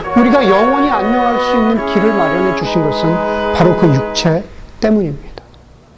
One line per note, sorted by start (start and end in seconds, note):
0.00 0.87 A#3
0.00 1.73 F#4
0.00 0.89 C#5
0.00 1.32 C#5
0.89 1.76 B3
0.89 1.76 D#5
1.32 1.75 B4
1.73 2.62 C#4
1.73 2.60 E4
1.73 4.36 G#4
1.73 2.63 C#5
2.62 4.36 G#3
2.62 4.37 D#4
2.62 4.37 B4